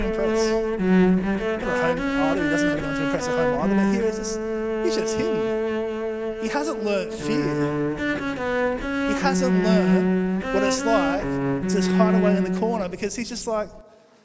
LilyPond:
\new Staff \with { instrumentName = "cello" } { \time 4/4 \tempo 4 = 150 a2 fis4 g8 a8 | b4 cis'4 d'4 cis'4 | b4 g4 a2~ | a1~ |
a2 d2 | d'8 cis'8 b4 cis'4 fis4~ | fis2 c'4 cis'4 | cis4 fis2. | }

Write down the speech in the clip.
impress. Not at home either. He doesn't have anyone to impress at home either. But here he's just, he's just him. He hasn't learnt fear. He hasn't learnt what it's like to hide away in the corner because he's just like,